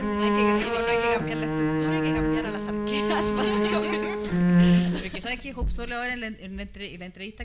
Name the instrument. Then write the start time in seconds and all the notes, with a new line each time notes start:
cello
0.00 G#3
0.63 A#3
1.19 D#3
2.44 G#3
4.31 F3